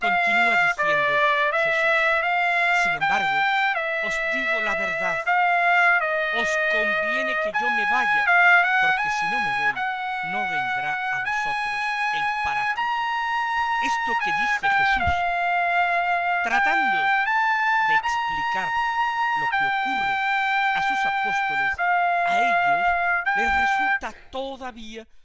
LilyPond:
\new Staff \with { instrumentName = "trumpet" } { \time 4/4 \tempo 4 = 80 f''4 d''4 e''4 f''4 | g''4 e''2 f''4 | dis''2 gis''4 f''8 fis''8 | gis''4 fis''2 gis''4~ |
gis''4 ais''2 gis''8 g''8 | f''2 g''4 a''4 | ais''2 g''2~ | g''4 f''2 g''4 | }